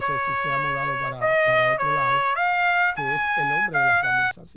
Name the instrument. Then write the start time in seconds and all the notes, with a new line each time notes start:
trumpet
0.00 C#5
1.20 D#5
1.78 C#5
2.35 F5
2.96 G#5
3.73 F5
4.02 F#5